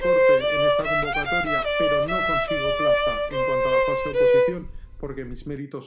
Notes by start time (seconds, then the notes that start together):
0.00 C5
0.40 D5
0.84 E5
1.05 F5
1.13 G5
1.25 F5
1.46 E5
1.64 D5
2.07 E5
2.47 D5
3.31 C5
4.13 B4